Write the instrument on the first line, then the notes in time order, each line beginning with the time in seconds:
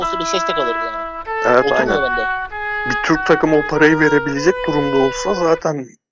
oboe
0.00 E4
1.25 A4
1.56 G#4
1.86 F#4
2.50 G#4
3.12 F#4
3.45 G#4
3.73 A#4
4.35 B4